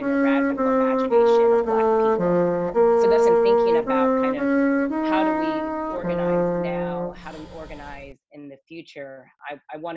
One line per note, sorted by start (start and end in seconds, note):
0.00 0.55 C#4
0.56 1.09 C4
1.09 1.64 A#3
1.65 2.18 A3
2.18 2.72 F3
2.73 3.82 A#3
3.85 4.35 C4
4.35 4.89 C#4
4.89 5.98 D#4
6.03 7.12 F3